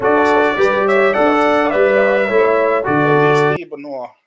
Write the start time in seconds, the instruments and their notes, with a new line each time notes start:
0.00 tuba D4, trombone F#4, horn A4, trumpet D5
0.57 tuba G3, trombone G4, horn B4
0.85 horn C#5, trumpet E5
1.12 tuba D4, trombone A4, horn D5, trumpet F#5
1.70 tuba G3, trombone B4, trumpet E5
2.27 tuba A3, trombone E4, horn C#5
2.84 tuba D3, trombone F#4, horn A4, trumpet D5